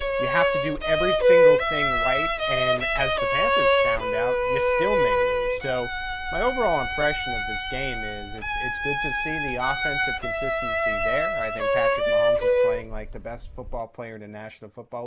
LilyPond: \new Staff \with { instrumentName = "violin" } { \time 4/4 \tempo 4 = 150 cis''2 dis''4 b'4 | e''2 dis''4 e''8 dis''8 | cis''2 b'2~ | b'2 fis''2~ |
fis''1~ | fis''4 gis''2. | fis''4. e''2~ e''8~ | e''4 cis''4 d''4 b'4 | }